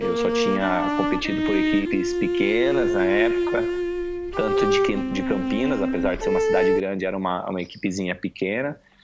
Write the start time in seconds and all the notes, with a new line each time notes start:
0.01 A#3
0.59 D4
1.24 D#4
1.84 F4
4.32 G4
4.92 C4
6.20 A4